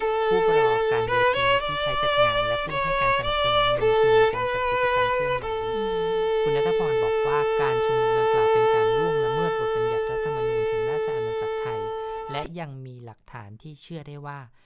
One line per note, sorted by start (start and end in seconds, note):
0.00 1.07 A4
1.07 1.33 B4
1.33 1.59 C#5
1.59 2.68 D5
2.70 3.23 C#5
3.23 3.77 D5
3.80 4.33 A4
4.33 5.41 B4
5.41 12.44 A4